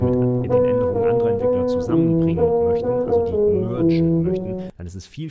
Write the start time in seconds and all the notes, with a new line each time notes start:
0.00 B2
0.49 B3
0.94 A#3
1.40 B3
1.88 E3
2.37 A#3
2.83 B3
3.08 A#3
3.31 G#3
3.53 F#3
3.77 E3
4.24 F#3